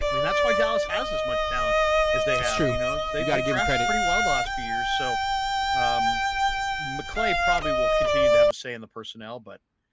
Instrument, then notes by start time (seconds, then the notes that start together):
violin
0.01 D5
0.89 D#5
3.57 F5
4.46 G5
7.15 F5
7.62 D#5
8.06 D5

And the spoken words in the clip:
I mean, that's why Dallas has as much talent as they have. True. You know, they've, got to give credit pretty well the last few years. So, um, McClay probably will continue to have a say in the personnel, but